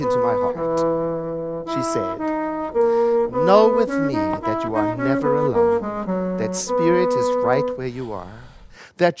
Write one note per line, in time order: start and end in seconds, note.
0.00 0.54 B3
0.54 1.65 E3
1.65 2.17 E4
2.17 2.73 D#4
2.73 3.28 A#3
3.31 3.86 B3
3.86 4.12 C#4
4.12 4.39 D#4
4.42 4.70 E4
4.74 4.96 D#4
4.96 5.21 C#4
5.21 5.49 B3
5.53 5.80 A#3
5.80 6.06 G#3
6.06 6.61 F#3
6.66 7.77 B3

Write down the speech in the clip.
into my heart. She said, Know with me that you are never alone, that Spirit is right where you are that